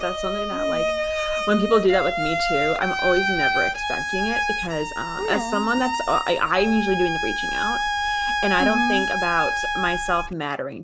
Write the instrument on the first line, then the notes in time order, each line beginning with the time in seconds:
violin
0.00 D#5
1.88 F5
2.80 G5
3.75 G#5
4.70 A#5
6.53 G#5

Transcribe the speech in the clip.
That's something that like when people do that with me too, I'm always never expecting it because um as someone that's uh, I, I'm usually doing the reaching out and I don't Mhm. think about myself mattering